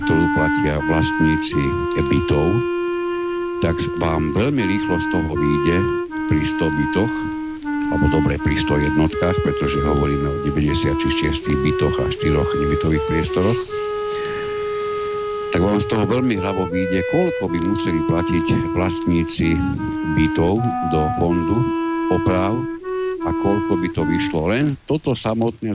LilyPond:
\new Staff \with { instrumentName = "clarinet" } { \time 4/4 \tempo 4 = 79 d'4 dis'4 f'2~ | f'2 dis'4 f'4 | dis'2 d'4 dis'4 | gis'2 e'4 fis'4 |
gis'4 a'8 fis'8 gis'2~ | gis'4. a'8 b'4 e'4~ | e'4. cis'8 dis'4 b4 | e'2 fis'8 e'4 d'8 | }